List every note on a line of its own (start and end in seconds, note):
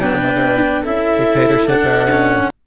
0.00 0.85 B3
0.00 0.84 D4
0.00 0.82 B4
0.00 0.83 G5
0.82 1.67 C#4
0.82 1.66 E4
0.82 2.49 A4
0.82 1.67 E5
1.66 2.08 D4
1.66 2.50 D4
1.66 2.50 F#5
2.10 2.50 C#4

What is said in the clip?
God. another dictatorship era